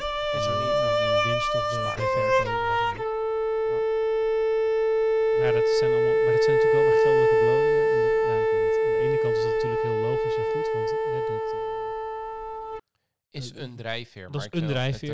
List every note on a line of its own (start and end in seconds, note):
0.00 1.97 D5
1.98 2.45 C5
2.45 2.94 A#4
2.97 12.80 A4